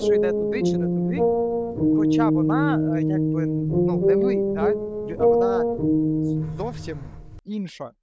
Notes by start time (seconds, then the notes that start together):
0.00 G#3
0.59 F3
1.17 A#3
1.77 D#3
3.72 F3
4.00 G3
4.58 G#3
5.19 A#3
5.79 D#3